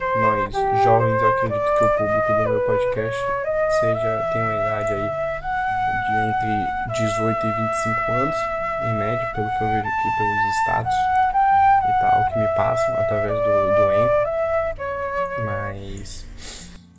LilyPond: \new Staff \with { instrumentName = "flute" } { \time 4/4 \tempo 4 = 122 c''4 g'4 c''4 d''4 | dis''4 b'4 cis''4 dis''4 | e''2. fis''4~ | fis''2 e''2~ |
e''2. fis''4 | a''2 fis''4 g''4 | fis''4 e''2 d''4~ | d''4 e''4 cis''2 | }